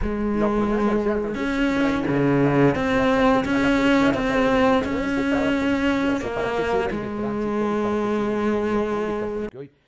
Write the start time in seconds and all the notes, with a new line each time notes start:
0.02 G#3
1.34 C#4
2.08 C#3
2.75 C4
3.45 C#4
4.14 C4
4.83 C#4
6.20 A#3
6.90 G#3